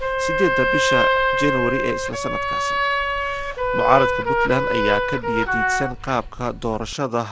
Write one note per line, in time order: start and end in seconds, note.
0.00 2.12 C5
2.12 3.53 C#5
3.56 4.25 B4
4.25 4.49 A#4
4.49 5.19 B4
5.22 5.46 A#4
5.46 5.93 F#4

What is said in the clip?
sideedda bisha januari ee isla sanadkaasi mucaaradka puntland ayaa ka biyadiidsan qaabka doorashada